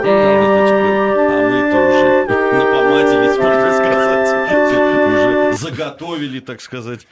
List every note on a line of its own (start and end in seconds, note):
0.00 1.14 G3
0.00 1.67 G4
0.00 1.71 D5
0.00 1.14 A#5
1.14 2.25 D4
1.14 2.26 A5
1.72 2.26 F#4
1.72 2.27 C5
2.26 2.83 D#4
2.26 4.48 G4
2.26 3.37 A#4
2.26 3.37 G5
2.83 3.36 D4
3.36 4.47 C4
3.36 4.48 E5
3.36 5.56 A5
4.48 5.56 D4
4.48 5.56 F#4
4.48 5.56 D5